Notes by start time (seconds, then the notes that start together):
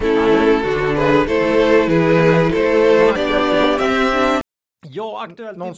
0.00 A3 C#4 E4 A4
0.63 D3 D4 F#4
0.95 G#4 B4
1.27 A3 E4 A4 C5
1.87 E3 G#4 B4
2.51 A3 A4 C5
3.14 B3 D4 G4 D5
3.77 C4 E5
4.12 D4